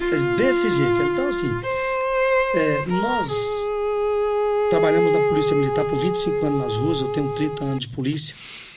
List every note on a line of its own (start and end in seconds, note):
0.00 1.63 F4
1.63 2.86 C5
2.89 3.28 A#4
3.28 7.79 G#4